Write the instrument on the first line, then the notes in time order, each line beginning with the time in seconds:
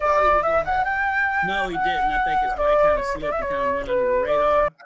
flute
0.00 D5
0.42 E5
0.64 F#5
0.84 G5
1.72 F#5
2.57 D5
2.96 C#5
3.22 D5
3.31 E5
3.41 C#5
3.87 B4
4.26 D5